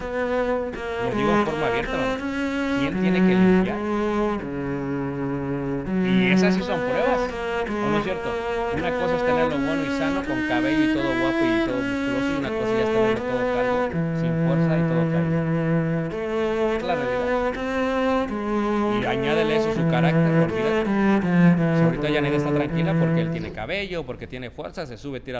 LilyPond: \new Staff \with { instrumentName = "cello" } { \time 4/4 \tempo 4 = 82 b4 ais8 gis8 ais8 c'8 cis'4 | fis4 gis4 cis2 | fis4 b4 ais8 gis8 ais4 | b4 cis'4 dis'4 e'4 |
cis'4 a4 b4 e4~ | e2 a4 b4 | c'4 gis4 a4 e4 | a8 g8 f8 e8 d4 e4 | }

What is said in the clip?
Lo digo en forma abierta, hermanos. ¿Quién tiene que limpiar? Y esas sí son pruebas, ¿o no es cierto? Una cosa es tenerlo bueno y sano, con cabello y todo guapo y todo musculoso, y una cosa ya es tenerlo todo calvo, sin fuerza y todo caído. Es la realidad. Y añádele eso su carácter, olvídate. ahorita ya nadie está tranquila porque él tiene cabello, porque tiene fuerza, se sube, tira